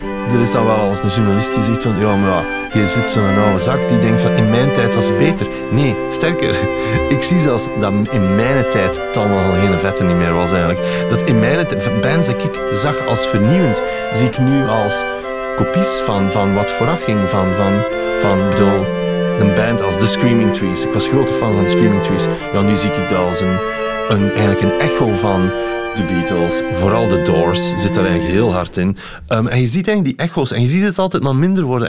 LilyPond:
<<
  \new Staff \with { instrumentName = "violin" } { \time 4/4 \tempo 4 = 67 b'4 e''4~ e''16 g''8. f''8 e''8 | d''2 c''2~ | c''4 e''4 f''4 e''4 | d''2 e''4 f''4 |
g''4 e''4 f''4 e''4 | f''8 e''8 d''2 c''4~ | c''4 f''4 e''4 d''4 | g''2 a''2 | }
  \new Staff \with { instrumentName = "violin" } { \time 4/4 g'2. c''4~ | c''4 b'4 g'2~ | g'4 c''4 d''4 c''4~ | c''4 b'4 c''2 |
d''4 c''4 d''4 c''4~ | c''2 b'4 g'4 | a'4 d''4 cis''4 a'4 | d''4 c''2. | }
  \new Staff \with { instrumentName = "viola" } { \time 4/4 d'4 c'4 d'4 c'4 | a'4 g'8 f'8 e'2~ | e'4 g'2. | a'4 g'2 a'4 |
g'1 | f'8 g'8 a'4 g'8 f'8 e'4 | f'8 g'8 a'2 f'4~ | f'4 e'4 f'4 e'4 | }
  \new Staff \with { instrumentName = "cello" } { \time 4/4 g4 c'4 b4 a8 g8 | f4 g4 c2~ | c4 c'4 b4 c'4 | f4 g4 c'4 b8 a8 |
b4 c'4. b8 c'8 e'8 | a8 g8 f4 g4 c4 | f8 e8 d4 a4 d'8 c'8 | ais4 c'4 f2 | }
>>